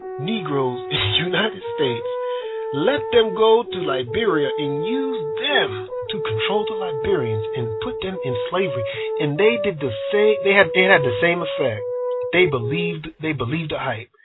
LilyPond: \new Staff \with { instrumentName = "horn" } { \time 4/4 \tempo 4 = 148 fis'1 | ais'4 b'4 a'2~ | a'4 fis'4 a'2~ | a'4. g'8 fis'8 b'8 a'4~ |
a'1 | b'4 cis''4 a'4 d''4 | cis''2 b'2 | cis''4 b'4. a'8 gis'4 | }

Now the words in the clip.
Negroes in the United States. Let them go to Liberia and use them to control the Liberians and put them in slavery. And they did the same. They had they had the same effect. They believed they believed the hype.